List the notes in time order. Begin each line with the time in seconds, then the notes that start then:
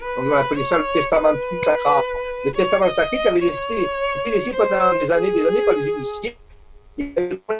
0.00 B4
0.55 C#5
1.12 B4
2.54 C#5
2.81 D#5
3.39 C#5
4.52 C5
5.12 G#4